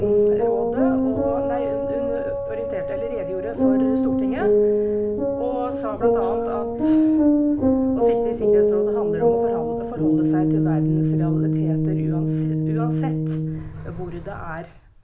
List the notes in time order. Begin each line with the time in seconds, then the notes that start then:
0.00 G#3
0.39 A#3
0.75 C4
1.16 C#4
3.58 C4
4.38 G#3
5.17 C#4
6.01 A#3
6.79 D#4
7.17 D4
7.61 C4
7.98 A#3
8.40 G#3
9.19 A#3
9.96 D#3